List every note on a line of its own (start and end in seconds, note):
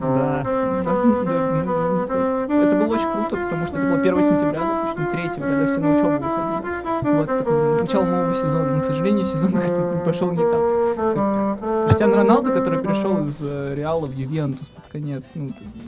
0.00 0.41 C3
0.43 0.84 C4
0.84 1.25 B3
1.25 1.65 C4
1.65 2.07 B3
2.07 2.48 C4
2.48 2.89 D4
2.90 3.31 E4
3.32 3.72 F4
3.72 4.13 C#4
4.13 4.54 D4
4.56 4.95 E4
4.95 5.37 F4
5.39 5.80 C#4
5.80 6.21 D4
6.21 6.62 E4
6.62 6.83 F4
6.84 7.03 E4
7.03 7.24 D4
7.27 7.44 C4
7.44 7.85 A#3
7.85 9.51 C4
9.51 10.34 F3
10.35 10.96 A#3
10.96 11.14 A3
11.14 11.56 G3
11.60 12.00 A3
12.00 12.41 A#3
12.42 12.83 C4
12.83 13.24 G3